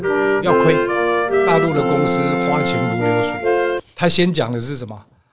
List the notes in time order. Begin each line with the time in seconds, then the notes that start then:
0.00 G3 D4 G4 A#4
0.44 A3 C4 F4 C5
0.88 A#3 D5
1.26 G3 G4 E5
1.67 F3 A4 F5
1.73 C4
2.96 A#3 D4 A#4
3.40 A3 F4 C5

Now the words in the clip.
不要亏。大陆的公司花钱如流水，他先讲的是什么？